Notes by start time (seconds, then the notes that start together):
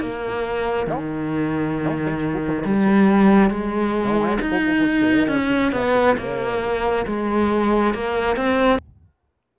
0.00 A#3
0.87 D#3
2.64 G3
3.49 G#3
4.41 D#4
5.27 C#4
5.72 B3
6.17 A#3
7.06 G#3
7.94 A#3
8.36 C4